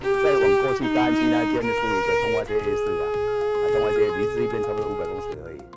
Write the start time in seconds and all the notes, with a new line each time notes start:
0.03 G4
0.81 D#4
1.61 A#4
2.48 G#4